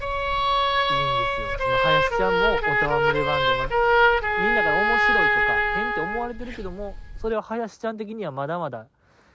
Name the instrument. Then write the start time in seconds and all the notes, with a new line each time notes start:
oboe
0.00 C#5
1.59 C5
2.10 A#4
2.61 G#4
2.89 A#4
3.14 C5
3.70 A#4
4.22 G#4